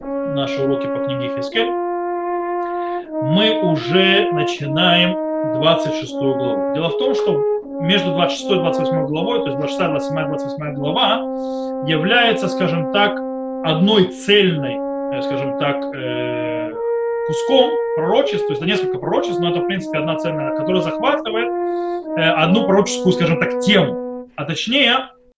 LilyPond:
\new Staff \with { instrumentName = "horn" } { \time 4/4 \tempo 4 = 79 cis'2 f'2 | dis'4 f'4 dis'2 | cis'4 gis'4 cis'4 c'4 | cis'2 c'2~ |
c'2. cis'4~ | cis'4 dis'4 ais'2 | gis'8 fis'8 f'4 dis'2 | f'4 dis'8 cis'8 b2 | }